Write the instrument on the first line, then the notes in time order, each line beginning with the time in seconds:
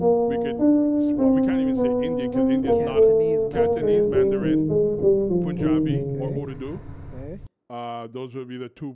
tuba
0.00 A#3
0.59 D4
1.17 C4
1.76 B3
2.33 C4
2.66 A#3
2.93 A3
3.55 A#3
3.81 G#3
4.13 G3
4.41 D#3
4.68 G#3
5.02 G3
5.29 F3
5.60 D#3
5.87 C#3